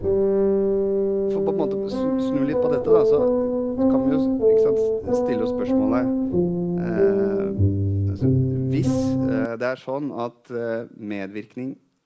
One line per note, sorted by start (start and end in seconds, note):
0.02 1.90 G3
1.90 2.51 C4
2.51 2.83 B3
2.86 3.16 A3
3.16 3.77 B3
3.77 4.39 C4
4.39 5.02 A3
5.07 5.67 B3
5.67 6.30 C4
6.32 6.95 F3
6.95 7.56 G3
7.56 8.20 G2
8.21 8.84 C3
8.84 9.45 C4